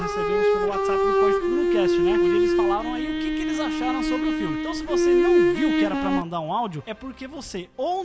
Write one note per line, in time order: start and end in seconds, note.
0.00 0.69 G#4
0.73 1.39 G4
1.39 2.77 F4
2.78 4.85 D#4
4.89 5.55 F4
5.55 5.89 D#4
5.89 6.22 C#4